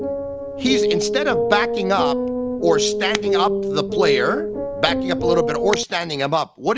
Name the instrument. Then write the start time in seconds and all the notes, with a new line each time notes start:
tuba
0.00 C#4
0.66 G#3
1.30 A#3
1.96 B3
2.59 G#3
3.24 G3
3.89 G#3
4.54 C#4
4.87 C4
5.20 A#3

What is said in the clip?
he's instead of backing up or standing up the player backing up a little bit or standing him up what